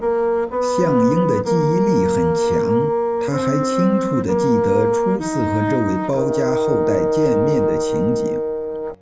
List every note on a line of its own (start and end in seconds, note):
0.00 0.47 A#3
0.50 1.44 B3
1.44 3.31 A#3
3.31 4.24 C4
4.27 5.19 A#3
5.19 6.12 D#4
6.13 8.94 D#3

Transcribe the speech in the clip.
项英的记忆力很强，他还清楚的记得初次和这位包家后代见面的情景，